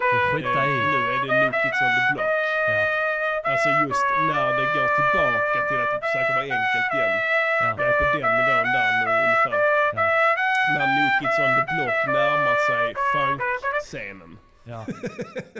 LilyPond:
\new Staff \with { instrumentName = "trumpet" } { \time 4/4 \tempo 4 = 139 b'4 cis''2 dis''8 e''8 | fis''4 dis''2. | e''4 cis''4 d''2~ | d''2 e''4 fis''4 |
e''2 d''4 e''4 | fis''4 e''4 d''4 e''4 | fis''4 g''4 e''4 fis''8 e''8 | d''2 cis''4 b'8 cis''16 d''16 | }